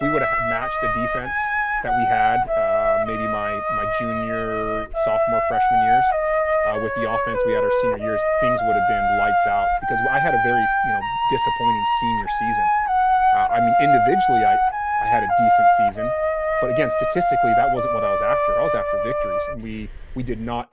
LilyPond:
\new Staff \with { instrumentName = "flute" } { \time 4/4 \tempo 4 = 98 e''4 dis''4 gis''4 fis''4 | e''4 dis''2. | e''4 fis''4 dis''4 cis''4 | b'4 dis''4 f''2 |
g''2 ais''2 | gis''4 fis''4 f''4 fis''4 | gis''4 f''4 dis''2 | f''4 d''2. | }